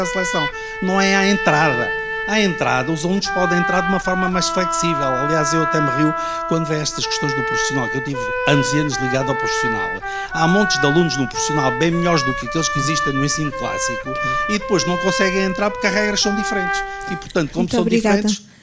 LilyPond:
\new Staff \with { instrumentName = "oboe" } { \time 4/4 \tempo 4 = 111 b'4 a'2.~ | a'2 g'4. fis'8 | e'1~ | e'4 a'2 b'4~ |
b'8 g'8 a'4. g'8 fis'4~ | fis'4 a'4 cis''4 d''4~ | d''4 c''4 d''4 c''4~ | c''4 b'4 g'2 | }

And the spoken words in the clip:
a seleção, não é à entrada à entrada, os alunos podem entrar de uma forma mais flexível. Aliás, eu até me rio quando vejo estas questões do profissional, que eu tive anos e anos ligado ao profissional. Há montes de alunos no profissional bem melhores do que aqueles que existem no ensino clássico e depois não conseguem entrar porque as regras são diferentes. E, portanto, como Muito são obrigada. diferentes,